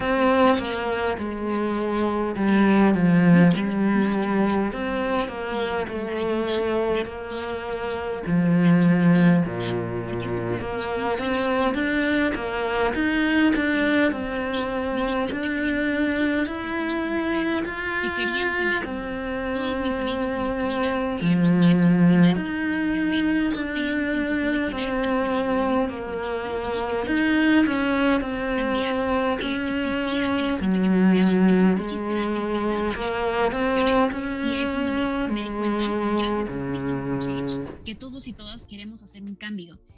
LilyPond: \new Staff \with { instrumentName = "cello" } { \time 4/4 \tempo 4 = 51 c'8 ais8 gis4 g8 f8 g4 | c'8 ais8 a4 ais4 f4 | ais,4 ais8 c'8 d'8 ais8 dis'8 d'8 | c'4 d'4 e'4 f'4 |
c'2 f4 dis'4 | d'4 c'4 ais4 dis'8 cis'8 | c'4 cis'4 fis4 gis4 | ais8 c'8 cis'4 gis4 cis4 | }